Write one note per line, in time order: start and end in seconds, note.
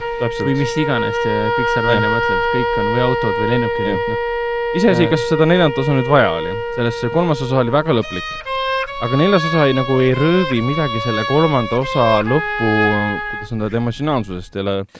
0.00 8.01 A#4
8.01 8.43 D#5
8.45 8.86 C5
8.86 10.12 C#5
10.12 10.54 C5
10.54 11.81 C#5
11.81 12.24 C5
12.25 13.52 G#4